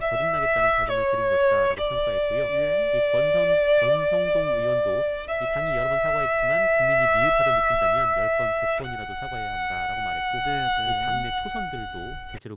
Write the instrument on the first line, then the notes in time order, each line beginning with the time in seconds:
violin
0.00 E5
0.88 C#5
1.78 D5
5.27 E5
8.83 F#5